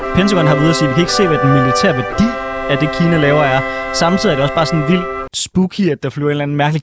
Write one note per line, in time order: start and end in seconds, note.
0.00 1.05 C4
0.00 5.27 G4
0.00 1.06 C5
0.00 1.06 E5
1.06 2.11 B3
1.06 2.11 D5
2.11 5.28 C4
2.11 5.28 C5
2.11 5.27 E5